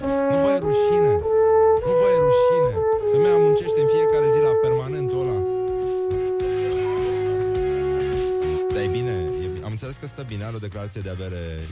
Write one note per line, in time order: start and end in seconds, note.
0.00 0.60 C#4
0.60 1.21 G#4
1.21 1.82 A4
1.82 2.72 B4
2.73 3.00 A4
3.00 3.61 G#4
3.64 4.85 A4
4.85 9.68 F#4